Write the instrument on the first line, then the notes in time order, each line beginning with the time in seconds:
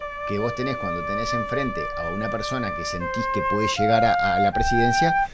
flute
0.00 D5
3.00 C5
3.76 F5
4.52 G5